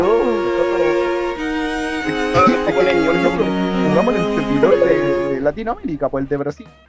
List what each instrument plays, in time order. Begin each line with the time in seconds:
0.00 cello A#3, viola F4, violin A#4 C#5
1.36 cello D#4, viola D#4, violin F#5
2.02 cello C4, violin G#4
2.70 cello C#4, viola C#4, violin F5
3.38 cello F#3, violin A#4 D#5
3.72 viola C4
3.86 viola A#3
4.04 cello G#3, viola C4, violin G#4
4.70 cello C#3, viola F4, violin C#5